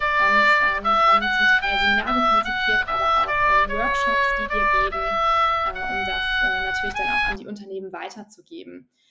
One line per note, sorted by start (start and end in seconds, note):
0.00 0.81 D5
0.84 1.21 E5
1.21 1.61 F#5
1.61 2.02 G5
2.06 2.44 E5
2.44 2.85 F#5
2.87 3.27 E5
3.27 3.67 D5
3.68 4.49 C#5
4.49 4.90 D5
4.91 5.72 E5
5.74 6.94 F#5
6.94 7.35 G#5